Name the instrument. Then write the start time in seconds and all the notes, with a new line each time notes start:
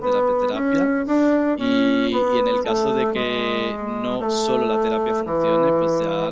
bassoon
0.00 B3
0.53 C#4
1.06 D4
1.57 C#4
2.11 B3
2.64 A3
3.13 G#3
4.19 A3
5.25 E3